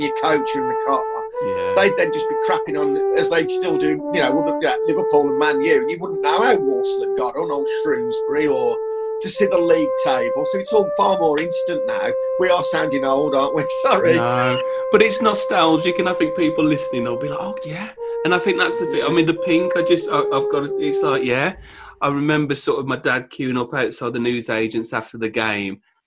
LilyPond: \new Staff \with { instrumentName = "horn" } { \time 4/4 \tempo 4 = 90 a'2 b'4 a'4 | g'4 fis'4 d'4 a'4~ | a'4 g'2 a'4~ | a'2 c''2 |
d''4 c''2.~ | c''1~ | c''2. ais'4~ | ais'4 c''4 gis'4 g'4 | }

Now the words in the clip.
your coach or in the car, Yeah. they'd then just be crapping on as they still do, you know, well, yeah, Liverpool and Man U. And you wouldn't know how Walsall had got on, or Shrewsbury, or to see the league table. So it's all far more instant now. We are sounding old, aren't we? Sorry. No, but it's nostalgic, and I think people listening will be like, "Oh yeah," and I think that's the thing. I mean, the pink. I just, I, I've got. It's like, yeah. I remember sort of my dad queuing up outside the newsagents after the game,